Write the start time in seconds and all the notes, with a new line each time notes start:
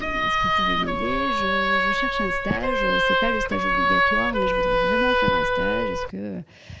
0.00 D#5
0.86 C#5
2.61 C5
3.50 C#5
4.33 B4